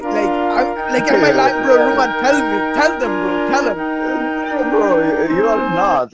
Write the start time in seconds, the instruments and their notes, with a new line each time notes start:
0.00 bassoon D4, clarinet F4, oboe A#4, flute F5
0.75 bassoon D#4, clarinet D#4, flute G5
1.48 bassoon D#3
2.25 bassoon D#4
2.99 bassoon D4, clarinet F4, flute G#5
3.74 bassoon D#4, clarinet D#4, flute G5
4.50 bassoon D4
5.26 bassoon C4, oboe C5, flute G#5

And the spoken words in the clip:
Like, I'm, like, am I lying, bro? Ruman, tell me, tell them, bro, tell them. No, bro, you are not.